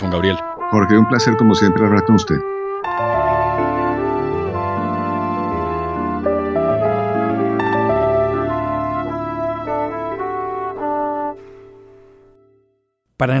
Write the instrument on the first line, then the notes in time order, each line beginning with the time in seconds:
trombone
0.00 E4
0.59 F4
1.16 A4
2.26 G4
2.85 F4
3.96 G4
4.53 F4
6.22 G4
6.80 G#4
7.36 G4
8.48 F4
9.09 E4
9.65 D4
9.90 E4
10.18 F#4
10.79 D4